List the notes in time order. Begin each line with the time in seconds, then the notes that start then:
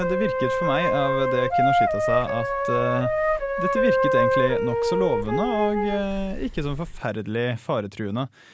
0.00 C5
1.50 F5
1.86 D#5
2.26 C#5
3.00 D#5
3.39 C#5
3.75 C5
4.48 A#4
5.26 G#4